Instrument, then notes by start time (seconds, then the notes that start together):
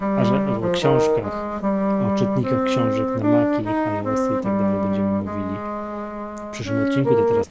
bassoon
0.00 G3
0.61 F3
0.80 D#3
1.21 G#3
1.61 G3
2.42 C4
3.21 D4
3.64 D#4
4.04 C4
4.42 G3
5.25 G#3
6.64 C#4
7.04 A#3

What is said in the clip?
A że o książkach, o czytnikach książek na Maki, iOS i tak dalej będziemy mówili w przyszłym odcinku, to teraz